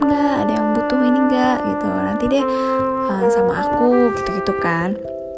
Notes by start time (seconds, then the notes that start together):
0.00 D4
2.37 C4
3.19 A#3
3.55 D4
3.91 G4